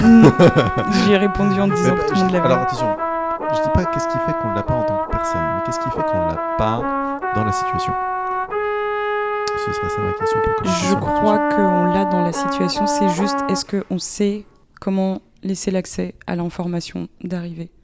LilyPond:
\new Staff \with { instrumentName = "trombone" } { \time 4/4 \tempo 4 = 141 fis'1 | gis'4 fis'8 e'8 fis'8 dis'8 e'4 | dis'4 e'2 dis'4 | e'2 dis'4 e'4 |
cis'4 fis'2. | gis'1 | a'4 e'8 cis'8 d'2~ | d'4 cis'4 d'4 cis'4 | }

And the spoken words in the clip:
Non. J'y ai répondu en disant bah, que tout le monde l'avait. Alors attention, je dis pas qu'est-ce qui fait qu'on l'a pas en tant que personne, mais qu'est-ce qui fait qu'on l'a pas dans la situation? Ce serait ça ma question pour commencer. Je crois qu'on l'a dans la situation. C'est juste, est-ce qu'on sait comment laisser l'accès à l'information d'arriver?